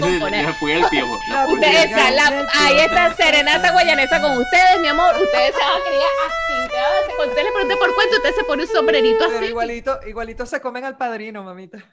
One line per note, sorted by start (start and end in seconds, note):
0.00 2.34 A5
2.34 3.13 E5
3.17 4.72 F#5
4.72 5.12 E5
5.12 5.51 D5
5.52 6.28 C#5
6.28 6.68 E5
6.69 7.08 D5
7.09 8.66 B4
8.66 9.45 A4